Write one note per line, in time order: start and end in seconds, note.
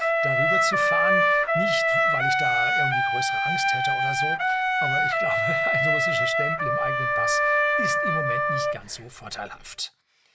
0.00 0.72 E5
0.72 1.45 D5
1.47 2.20 E5
2.20 2.91 F#5
2.91 4.37 G5
4.39 5.12 F#5
5.12 6.58 E5
6.58 8.78 D5